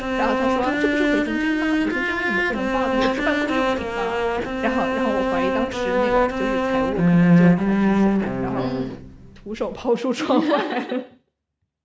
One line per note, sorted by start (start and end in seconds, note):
0.00 0.63 C4
0.64 1.26 D4
1.26 1.89 D#4
1.90 2.53 F4
2.53 3.17 C4
3.18 3.49 D4
3.49 3.77 C4
3.77 4.40 A#3
4.45 5.71 C4
5.72 6.30 B3
6.30 6.93 C4
6.97 7.57 F3
7.57 8.20 G3
8.25 8.89 C3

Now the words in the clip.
然后他说：“这不是回形针吗？回形针为什么不能报呢？这不是办公用品吗？”然后，然后我怀疑当时那个就是财务可能就把它举起来，然后徒手抛出窗外。